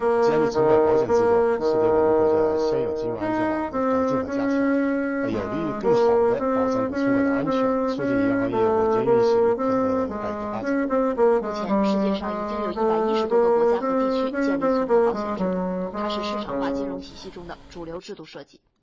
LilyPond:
\new Staff \with { instrumentName = "bassoon" } { \time 4/4 \tempo 4 = 113 ais4 dis4 ais4 dis4~ | dis2 dis'4 c'4 | cis'2 gis4 ais4 | c'4 cis'4 c'4 cis'4 |
a4 ais4 c'4 gis4 | cis'8 c'8 ais8 gis8 g4 gis4 | a4 ais4 c'4 cis'8 c'8 | ais8 gis8 fis4 gis4 cis4 | }